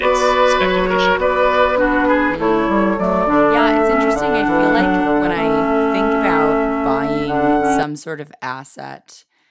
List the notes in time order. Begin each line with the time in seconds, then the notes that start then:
0.00 B3 F#4 B4 D5
0.59 F#3 C#5
0.89 A#4
1.17 B3 B4 D5
1.76 D4 F#4 B4
2.08 G#4
2.37 A3 E4 A4 C#5
2.68 G3
2.98 F#3 A3 D5
3.26 D3 D4
3.56 A3 E5
3.86 C#4
4.13 D3 D4 F#5
4.47 E3
4.76 F#3
5.03 D3
5.34 A3 C#4 E5
7.26 D3 D4 F#5
7.59 C#4